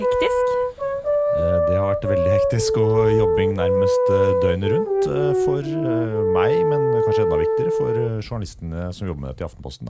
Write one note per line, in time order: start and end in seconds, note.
0.00 0.74 B4
0.77 1.03 C#5
1.04 2.02 D5
2.02 2.53 C#5
2.55 3.55 A4
3.55 4.57 B4
4.61 4.86 A4
4.86 5.08 G4
5.08 5.59 F#4
5.61 6.10 E4
6.10 8.13 A4